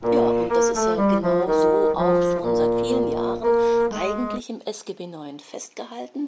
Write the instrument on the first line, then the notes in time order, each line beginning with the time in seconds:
bassoon
0.02 A#2
0.49 A#3
0.75 A3
0.96 G3
1.22 F3
1.46 D#3
1.97 F3
2.41 A#2
3.42 A#3
3.90 G#3